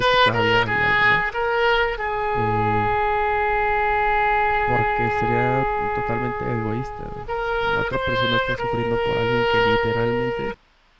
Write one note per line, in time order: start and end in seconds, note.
0.00 0.31 B4
0.33 0.66 A#4
0.66 1.32 G#4
1.33 1.98 A#4
1.98 7.25 G#4
7.28 7.91 A#4
7.91 8.57 C5
8.58 10.54 A#4